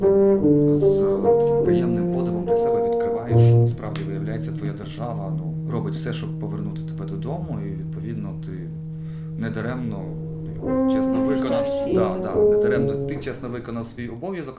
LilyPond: \new Staff \with { instrumentName = "tuba" } { \time 4/4 \tempo 4 = 146 g4 d4 g4 ais4 | f2 ais2 | ais,4 dis2.~ | dis1~ |
dis1~ | dis1~ | dis2 c'2 | cis'4 fis4 gis4 cis4 | }